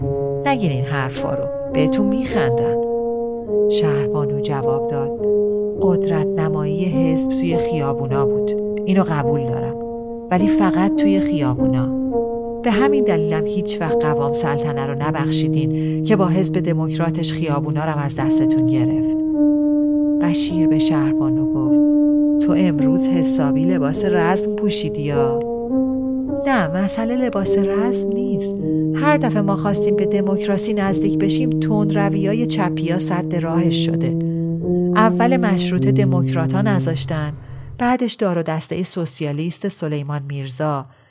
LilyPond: \new Staff \with { instrumentName = "tuba" } { \time 4/4 \tempo 4 = 52 cis4 cis'8 c'8 ais4 gis4 | ais8 gis8 g4 c'8 ais8 gis4 | ais4 dis'8 d'8 c'8 ais8 gis4 | ais4 dis2~ dis8. dis'16~ |
dis'8. d'4 dis'4 d'4 c'16~ | c'8. gis4 ais8 c'8 cis'4 g16~ | g8. dis4 gis4 dis4~ dis16~ | dis4 e4 f4 c4 | }